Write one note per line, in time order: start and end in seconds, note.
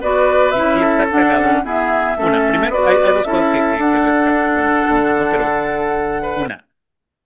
0.00 0.55 B3
0.00 0.55 F#4
0.00 0.80 B4
0.00 0.50 D5
0.50 1.09 E4
0.50 1.05 E5
0.59 1.11 C#4
0.80 1.61 A4
1.10 1.37 D4
1.10 1.64 D4
1.10 1.65 F#5
1.37 1.63 C#4
1.63 2.16 B3
1.63 2.16 E4
1.63 2.18 G#4
1.63 2.72 E5
2.16 2.69 A3
2.16 2.70 C#4
2.16 2.72 A4
2.69 3.23 B3
2.69 3.25 F#4
2.69 3.26 B4
2.69 3.24 D5
3.24 3.77 C#4
3.24 3.79 E4
3.24 6.22 A4
3.24 3.78 E5
3.77 4.85 D4
3.77 6.48 D4
3.77 6.48 F#5
4.87 6.48 D3
6.22 6.48 B4